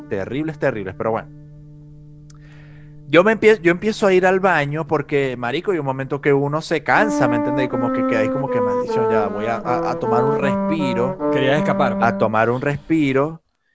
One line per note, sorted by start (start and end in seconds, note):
0.00 6.92 D3
6.95 7.69 D4
7.69 8.45 C4
8.45 8.83 B3
8.87 9.23 A3
9.23 9.62 G#3
9.63 10.01 E3
10.01 10.40 A3
10.40 10.77 G3
10.77 11.15 F#3
11.18 11.55 D3
11.55 12.31 G3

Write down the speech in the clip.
Terribles, terribles, pero bueno. Yo, me empiezo, yo empiezo a ir al baño porque, marico, hay un momento que uno se cansa, ¿me entiendes? Y como que quedáis como que, maldición, ya voy a, a- a tomar un respiro, Querías escapar. pues. a tomar un respiro